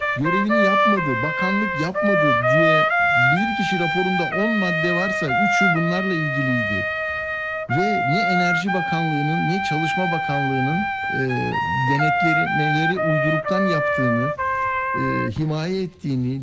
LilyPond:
\new Staff \with { instrumentName = "trumpet" } { \time 4/4 \tempo 4 = 125 d''8 c''8 d''4 c''2 | d''4 dis''4 f''4 g''4~ | g''4 dis''2 f''4 | dis''1 |
f''2 g''2~ | g''2.~ g''8 gis''8 | ais''4 f''4 g''4 dis''4 | d''2 c''2 | }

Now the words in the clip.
görevini yapmadı, bakanlık yapmadı diye bilirkişi raporunda 10 madde varsa 3'ü bunlarla ilgiliydi. Ve ne Enerji Bakanlığı'nın ne Çalışma Bakanlığı'nın e, denetlemeleri uyduruktan yaptığını, e, himaye ettiğini,